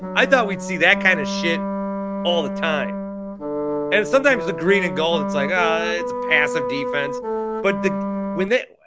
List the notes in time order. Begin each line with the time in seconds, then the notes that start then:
0.00 F#3
0.90 G3
3.38 D3
4.27 E3
4.65 F#3
5.09 G3
5.54 A3
5.95 B3
7.21 A3
7.64 G3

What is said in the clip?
I thought we'd see that kind of shit all the time. And sometimes the green and gold, it's like, uh, it's a passive defense. But the when they,